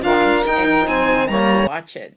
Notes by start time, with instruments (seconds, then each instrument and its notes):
0.00 cello D4, saxophone F4 A#4, violin F5
0.43 saxophone D#4, cello D#4, violin G5
0.87 cello C4, saxophone C5, violin G#5
1.27 cello G3, saxophone A#3 C#5, violin A#5